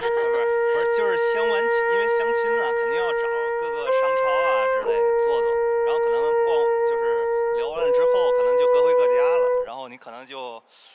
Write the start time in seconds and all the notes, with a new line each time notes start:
0.01 A#4
3.86 C5
4.84 A#4
7.76 B4